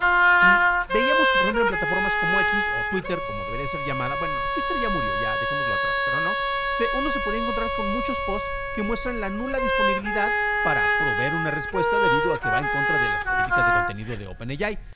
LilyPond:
\new Staff \with { instrumentName = "oboe" } { \time 4/4 \tempo 4 = 138 f'2 c''4. ais'8 | gis'2. cis''4~ | cis''1~ | cis''1~ |
cis''1~ | cis''2 c''4 gis'4~ | gis'2. ais'4~ | ais'8 fis'8 gis'4. fis'8 f'4 | }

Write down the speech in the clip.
y veíamos que, por ejemplo, en plataformas como X o Twitter, como debería ser llamada, bueno, Twitter ya murió, ya dejémoslo atrás, pero no, uno se podía encontrar con muchos posts que muestran la nula disponibilidad para proveer una respuesta debido a que va en contra de las políticas de contenido de OpenAI.